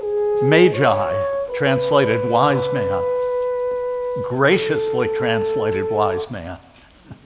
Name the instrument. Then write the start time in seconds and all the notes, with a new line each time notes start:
horn
0.00 G#4
0.72 C#5
1.48 B4
4.47 A4